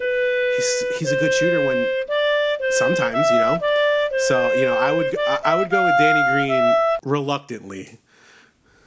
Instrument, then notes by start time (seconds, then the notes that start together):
clarinet
0.00 B4
1.03 C5
2.08 D5
2.59 C5
3.12 E5
3.60 D5
4.11 C5
5.15 D5
5.42 E5
5.70 F5
6.48 E5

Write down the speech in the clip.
he's he's a good shooter when sometimes, you know. So, you know, I would I would go with Danny Green reluctantly.